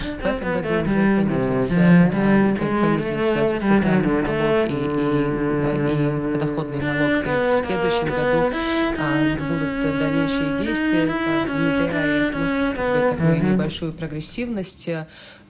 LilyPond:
\new Staff \with { instrumentName = "cello" } { \time 4/4 \tempo 4 = 141 d'8 c'8 b8 a8 g4 c4 | f4 g4 gis4 a4~ | a8 g8 fis8 d8 a4 d4~ | d1 |
d'4 b4 ais4 b4 | e'4 dis'4 cis'2~ | cis'4 dis'4 e'4 cis'4 | d'4 cis'4 b4 e8 fis8 | }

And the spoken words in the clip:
в этом году уже понизился, э, по- понизился социальный налог и, и, и подоходный налог. И в следующем году а, будут дальнейшие действия, э, внедряя ну, как бы такую небольшую прогрессивность э,